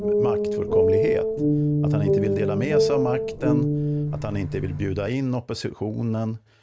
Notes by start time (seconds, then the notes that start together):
0.00 G#3
0.69 A3
1.37 D3
2.04 G3
2.68 A3
3.42 D3